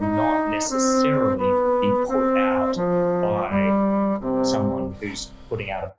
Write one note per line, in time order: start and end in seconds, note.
0.00 0.69 D#4
0.69 1.37 C4
1.37 2.07 B3
2.08 2.75 C4
2.75 3.45 F3
3.49 4.19 G3
4.20 4.89 C3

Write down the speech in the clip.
not necessarily be put out by someone who's putting out a